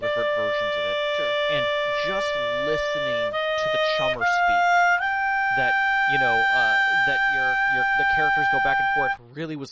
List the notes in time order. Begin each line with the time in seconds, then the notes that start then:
0.01 D5
3.31 D#5
4.19 F5
4.99 G5